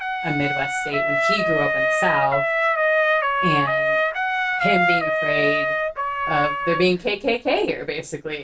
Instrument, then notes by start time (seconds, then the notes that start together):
trumpet
0.00 F#5
0.92 E5
1.37 D#5
2.30 E5
2.76 D#5
3.21 C#5
3.66 D#5
4.14 F#5
4.60 F5
5.00 D#5
5.96 C#5